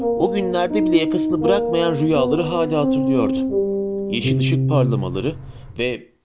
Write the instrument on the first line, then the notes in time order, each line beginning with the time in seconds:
tuba
0.00 A#3
0.69 D#4
1.41 A#3
2.13 B3
2.81 C4
3.50 G3
4.23 C3